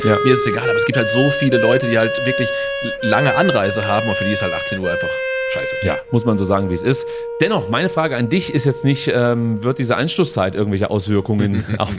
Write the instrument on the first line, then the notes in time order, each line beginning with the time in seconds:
clarinet
0.00 G#4
0.61 A#4
0.91 C#5
1.50 C5
1.80 C#5
2.99 C5
3.61 C#5
4.82 C5
6.02 A#4